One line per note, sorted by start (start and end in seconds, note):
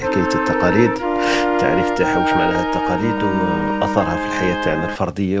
0.00 1.00 C4
0.00 0.99 D#4
0.00 0.97 A4
0.00 0.49 C5
0.49 0.99 A#4
0.97 1.98 D4
0.97 1.99 F4
0.97 3.97 A#4
0.97 2.00 F5
1.98 2.98 D#4
1.98 4.96 D#4
1.98 2.51 G5
2.51 2.97 G#5
2.97 3.97 G3
2.97 3.96 A#5
3.96 4.96 G#3
3.96 4.96 C5
3.96 4.96 G#5